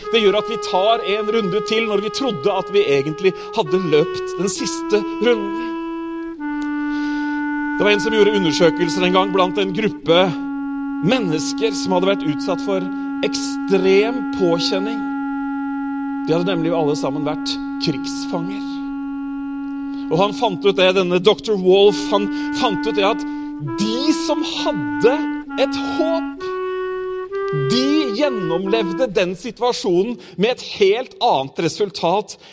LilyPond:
\new Staff \with { instrumentName = "clarinet" } { \time 4/4 \tempo 4 = 66 gis'1 | fis'4 e'2 d'4~ | d'2. cis'4~ | cis'1~ |
cis'1~ | cis'1 | d'2 e'4 d'4 | cis'4 fis'4 g'4 fis'8 e'8 | }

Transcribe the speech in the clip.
Det gjør at vi tar en runde til når vi trodde at vi egentlig hadde løpt den siste runden. Det var En som gjorde undersøkelser en gang blant en gruppe mennesker som hadde vært utsatt for ekstrem påkjenning. De hadde nemlig alle sammen vært krigsfanger. Og han fant ut det, denne dr. Wolf han fant ut det at de som hadde et håp, de gjennomlevde den situasjonen med et helt annet resultat